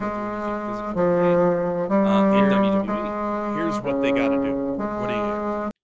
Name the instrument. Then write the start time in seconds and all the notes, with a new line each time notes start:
bassoon
0.00 G#3
0.94 F3
1.88 G3
2.86 G#3
3.82 C#3
4.77 G#3